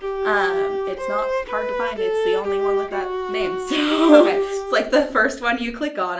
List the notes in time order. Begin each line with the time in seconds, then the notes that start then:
0.00 G4
0.97 C5
1.47 B4
1.96 A4
2.44 G4
2.91 F#4
3.88 G4